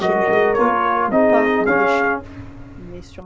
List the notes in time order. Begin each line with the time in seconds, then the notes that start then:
0.00 F#3 F#4 A#4 D#5
0.30 G#3
0.53 A#3 F4 C#5
1.10 C4 D#4 G#4 D#5
1.65 C#4 F5